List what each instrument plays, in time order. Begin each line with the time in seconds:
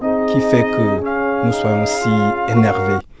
0.00 tuba C4, trombone D#4, horn G#4, trumpet D#5
0.98 tuba C#4, trombone C#4
1.05 trumpet F5
1.50 trombone D#4
2.00 trombone F4
2.52 trombone F#4, horn A#4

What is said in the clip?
qui fait que nous soyons si énervés.